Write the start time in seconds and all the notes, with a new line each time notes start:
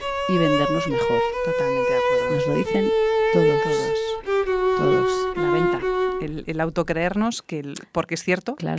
0.00 C#5
0.90 A#4
1.32 B4
2.64 A4
4.25 G4
4.46 F#4
5.35 F4
5.81 F#4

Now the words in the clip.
y vendernos mejor. Totalmente de acuerdo. Nos lo dicen todos. Todos. Todos. La venta. El, el autocreernos, que el- porque es cierto Claro.